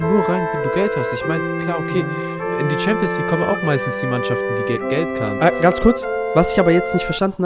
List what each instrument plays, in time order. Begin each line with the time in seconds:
0.00 tuba A3, trombone E4, horn A4, trumpet C5
0.60 horn B4
1.18 tuba E3, trombone G4, horn C5
2.39 tuba F3, trombone A4, trumpet D5
3.59 tuba G3, trombone G4, horn B4
4.79 tuba C4, horn C5, trumpet E5
5.41 tuba B3
6.00 tuba A3, trombone A4, trumpet F5